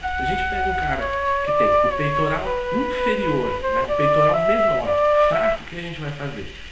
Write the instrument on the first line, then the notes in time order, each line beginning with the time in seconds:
flute
0.01 F#5
0.98 C#5
1.46 D5
1.90 C#5
2.43 B4
3.62 C5
3.88 D5
4.33 E5
4.85 D5
5.31 E5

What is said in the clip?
A gente pega um cara que tem o peitoral inferior, né? o peitoral menor, fraco, o que a gente vai fazer?